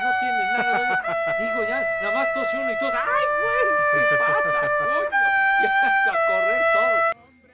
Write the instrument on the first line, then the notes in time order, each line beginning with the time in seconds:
trumpet
0.00 F#5
1.03 E5
3.06 D5
5.11 G5
6.12 E5